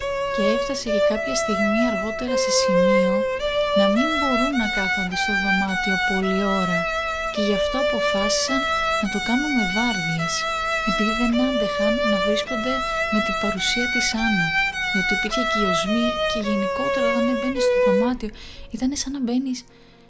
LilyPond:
\new Staff \with { instrumentName = "violin" } { \time 4/4 \tempo 4 = 106 cis''4. d''8 e''2 | c''2 d''4 e''4 | fis''4 g''4 fis''4 e''4~ | e''4 d''2 e''4 |
fis''2 e''2 | d''2 e''2 | fis''4 g''4 fis''4 e''4 | dis''4 cis''2 b'4 | }